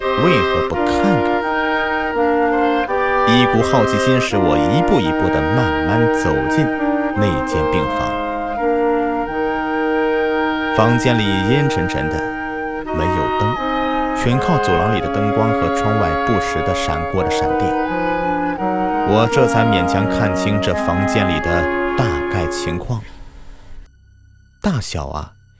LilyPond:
<<
  \new Staff \with { instrumentName = "flute" } { \time 4/4 \tempo 4 = 84 dis''4 f''4 g''4 f''4 | g''4 dis''4 f''4 g''4~ | g''2. f''4~ | f''4 g''2.~ |
g''2 ais''4 gis''4 | fis''4 f''2. | fis''4 gis''4 fis''4 f''4 | dis''2 cis''2 | }
  \new Staff \with { instrumentName = "oboe" } { \time 4/4 c''4 ais'2~ ais'8 c''8 | d''4 c''4 ais'2~ | ais'2 c''2 | ais'1~ |
ais'2 dis''2 | c''4 cis''2.~ | cis''8 b'4. ais'2~ | ais'4 gis'2. | }
  \new Staff \with { instrumentName = "clarinet" } { \time 4/4 g'4 f'4 dis'4 d'4 | g'2 f'4 dis'4~ | dis'1 | d'4 dis'2.~ |
dis'2 fis'4 dis'4 | gis'1 | dis'4. d'8 dis'4 cis'4~ | cis'4 c'4 f'2 | }
  \new Staff \with { instrumentName = "bassoon" } { \time 4/4 c'4 d'4 dis'4 ais4 | b4 c'4 d'4 dis'4 | dis4 dis'8 d'8 c'8 ais8 gis4 | ais4 dis2.~ |
dis2 dis'4 c'4 | gis4 cis'2 cis4 | dis4 f4 fis8 gis8 ais8 gis8 | fis4 gis4 cis2 | }
>>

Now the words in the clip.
为何不看看呢？一股好奇心使我一步一步的慢慢走进那间病房。房间里阴沉沉的，没有灯。全靠走廊里的灯光和窗外不时的闪过的闪电，我这才勉强看清这房间里的大概情况。大小啊，